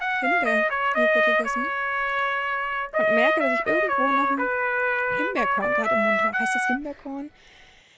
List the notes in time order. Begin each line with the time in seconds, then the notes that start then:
0.00 F#5
0.23 F5
0.45 D#5
0.70 C#5
0.94 D#5
1.44 C#5
2.93 D#5
3.39 E5
3.65 D#5
3.88 C#5
4.38 B4
5.35 C#5
5.61 D5
5.84 E5
6.32 F#5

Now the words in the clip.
Himbeerjoghurt gegessen und merke, dass ich irgendwo noch ein Himbeerkorn gerade im Mund habe. Heißt das Himbeerkorn?